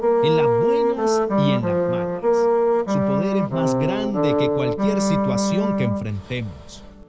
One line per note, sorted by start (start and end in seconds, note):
0.00 0.95 A#3
0.95 1.27 A3
1.28 1.60 G3
1.61 2.21 F3
2.21 2.84 A#3
2.86 3.49 G3
3.49 4.12 C3
4.12 4.75 D3
4.77 6.03 G3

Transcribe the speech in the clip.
en las buenas y en las malas. Su poder es más grande que cualquier situación que enfrentemos.